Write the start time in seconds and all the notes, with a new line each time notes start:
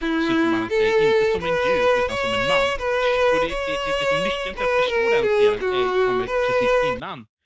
0.01 E4
0.69 A4
1.40 B4
2.08 C#5
2.78 B4
3.49 C#5
4.57 B4
4.88 A#4
5.22 G#4
5.60 F#4
6.26 B4